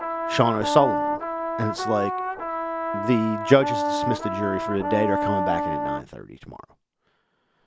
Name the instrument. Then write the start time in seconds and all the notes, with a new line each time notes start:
trombone
0.00 E4
0.61 D4
1.19 E4
1.78 F#4
2.39 E4
3.61 D4
4.19 E4
4.81 D4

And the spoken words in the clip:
Sean O'Sullivan, and it's like the judge has dismissed the jury for the day. They're coming back in at nine thirty tomorrow.